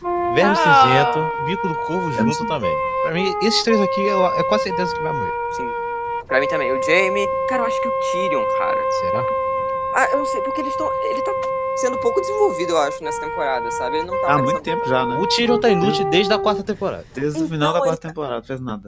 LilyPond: \new Staff \with { instrumentName = "saxophone" } { \time 4/4 \tempo 4 = 115 f'4 ais'2.~ | ais'4 c''4 gis'4 c''4~ | c''4 ais'2. | c''1~ |
c''1~ | c''1~ | c''4 ais'2 c''4 | ais'4. gis'8 g'2 | }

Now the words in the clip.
Verme Ah. Cinzento, Bico do Corvo junto também. Pra mim, esses três aqui eu- é quase certeza que vai morrer. Sim. Pra mim também. O Jamie. Cara, eu acho que o Tyrion, cara. Será? Ah, eu não sei, porque eles estão. Ele tá sendo pouco desenvolvido, eu acho, nessa temporada, sabe? Ele não tá Há aparecendo muito tempo já, né? O Tyrion tá inútil desde a quarta temporada. Desde o Então, final da ele quarta tá- temporada, não fez nada.